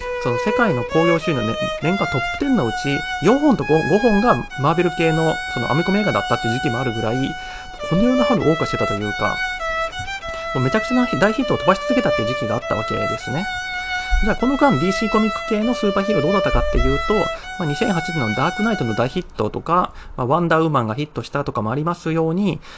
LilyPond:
\new Staff \with { instrumentName = "violin" } { \time 4/4 \tempo 4 = 100 b'4. cis''8 dis''4 f''4 | fis''2 gis''4. fis''8~ | fis''1~ | fis''4 d''4 e''4 fis''4 |
e''8 fis''16 g''16 e''2 d''4~ | d''4 e''4 fis''2 | e''2 d''2 | e''4 fis''2. | }